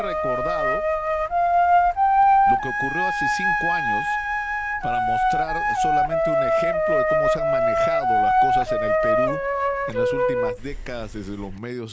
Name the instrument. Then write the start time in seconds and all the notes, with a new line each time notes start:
flute
0.00 D#5
1.29 F5
1.95 G5
2.58 G#5
4.80 F#5
5.47 G#5
5.74 F#5
6.09 E5
6.72 D#5
7.37 E5
8.00 F#5
8.66 D#5
9.27 C#5
9.93 B4